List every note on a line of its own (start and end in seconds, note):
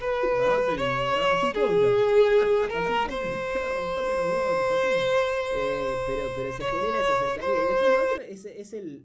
0.00 0.77 B4
0.77 1.54 C#5
1.54 2.69 G#4
2.69 3.08 A#4
3.09 6.60 C5
6.60 7.38 C#5
7.41 8.18 C5